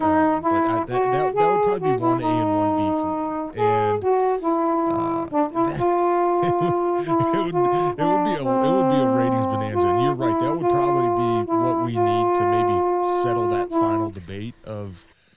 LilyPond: \new Staff \with { instrumentName = "saxophone" } { \time 4/4 \tempo 4 = 136 dis'4 e'4 fis'4 gis'4 | fis'8 e'8 dis'2. | gis'4 fis'4 e'2 | d'8 e'8 f'2. |
e'4 f'4 d'4 c'4~ | c'2 f'4 e'4 | f'2 e'4 f'4~ | f'2. e'4 | }